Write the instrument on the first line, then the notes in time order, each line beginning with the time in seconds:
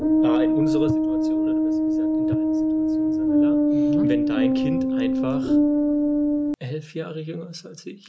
tuba
0.00 D#4
3.27 D4
4.34 C4
5.46 D4